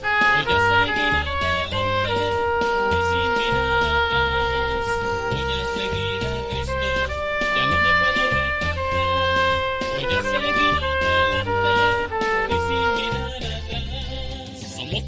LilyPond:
\new Staff \with { instrumentName = "oboe" } { \time 4/4 \tempo 4 = 144 gis'4 ais'4 gis'4 cis''4 | c''4 ais'2.~ | ais'1~ | ais'1 |
c''4 d''2.~ | d''4 c''2. | b'8 c''8 d''4 c''4. ais'8~ | ais'4 a'4 ais'2 | }